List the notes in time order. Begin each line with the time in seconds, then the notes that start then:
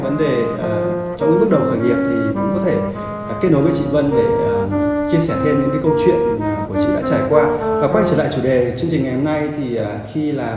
0.00 G#3
0.60 F3
1.18 A#3
1.49 C4
1.77 C#4
2.33 G3
2.93 G#3
3.52 C#3
4.09 A#3
4.68 D4
5.27 C4
5.83 A#3
6.38 D#4
6.72 D4
7.00 C4
7.30 A#3
7.58 A3
7.89 F3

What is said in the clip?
vấn đề à, trong cái bước đầu khởi nghiệp thì cũng có thể à, kết nối với chị Vân để à, chia sẻ thêm những cái câu chuyện à, của chị đã trải qua. Và quay trở lại chủ đề chương trình ngày hôm nay thì à, khi là